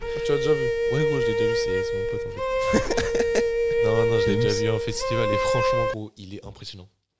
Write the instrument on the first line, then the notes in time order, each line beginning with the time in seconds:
viola
0.01 A#4
2.37 C5
2.88 A#4
4.99 C5